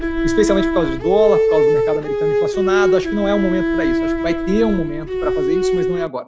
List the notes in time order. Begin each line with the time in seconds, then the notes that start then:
0.00 E4
1.00 A4
2.03 G#4
2.53 F#4
3.04 E4
5.07 F#4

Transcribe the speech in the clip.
Especialmente por causa de dólar, por causa do mercado americano inflacionado. Acho que não é o momento para isso. Acho que vai ter um momento para fazer isso, mas não é agora.